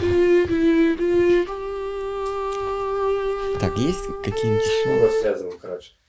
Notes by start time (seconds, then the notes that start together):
0.00 F4
0.48 E4
0.98 F4
1.46 G4
4.31 A4